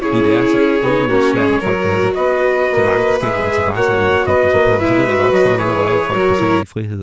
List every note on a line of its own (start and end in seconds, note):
0.00 0.51 C#3
0.00 0.80 E4
0.00 1.08 G#4
0.00 2.12 C#5
0.51 0.77 C#4
0.82 1.09 B3
0.82 1.08 D#4
1.08 1.35 A#3
1.08 1.61 C#4
1.08 1.33 F#4
1.33 1.61 G#3
1.33 1.60 G#4
1.60 2.14 F#3
1.60 3.20 F#4
1.60 2.13 A#4
2.14 2.69 B3
2.14 3.74 B4
2.14 3.20 D#5
2.71 3.20 A#3
3.20 3.73 G#3
3.20 3.73 G#4
3.20 3.74 E5
3.74 4.25 A#3
3.74 4.80 F#4
3.74 4.27 C#5
3.74 4.26 F#5
4.25 4.52 B3
4.25 6.12 B4
4.25 4.79 D#5
4.52 4.78 A#3
4.79 5.31 G#3
4.79 5.06 E4
4.79 5.32 E5
5.06 5.58 F#4
5.31 5.57 F#3
5.31 5.58 D#5
5.57 6.10 E3
5.57 6.11 G#4
5.57 6.63 C#5
6.11 6.63 F#3
6.11 6.37 F#4
6.11 6.63 A#4
6.38 6.63 E4